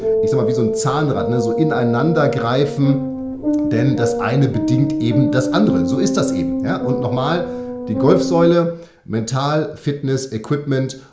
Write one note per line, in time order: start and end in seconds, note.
0.00 1.13 A3
1.14 2.81 A#3
2.81 3.38 C4
3.43 3.96 D4
3.96 4.52 A#3
4.53 5.09 D#4
5.10 5.65 D4
5.65 6.78 C4
6.80 7.93 B3
7.93 8.50 C4